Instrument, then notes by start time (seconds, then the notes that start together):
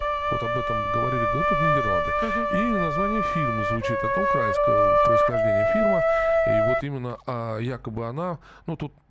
flute
0.00 D5
3.80 C#5
4.54 D5
5.30 E5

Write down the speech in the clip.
Вот об этом говорили, говорят, тут Нидерланды. Uh-huh. И название фирмы звучит. Это украинское происхождение фирма. И вот именно а, якобы она, ну тут